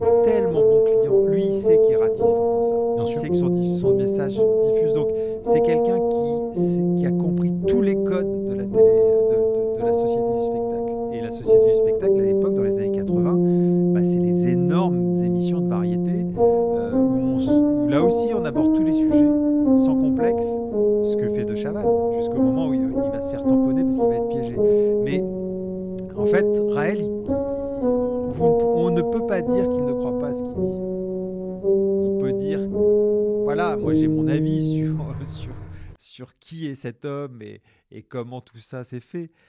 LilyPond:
\new Staff \with { instrumentName = "tuba" } { \time 4/4 \tempo 4 = 55 ais8 a8 g8 a8 ais4 f8 g8 | a4 ais4 f4 g4 | a4 ais4. a8 g4 | f2. ais8 c'8 |
d'8 ais8 dis'8 d'8 c'8 ais8 gis4 | ais8 c'8 cis'8 c'8 ais8 gis8 fis4 | gis4 cis'8 b8 ais4 b4 | fis4 g4 gis4 dis4 | }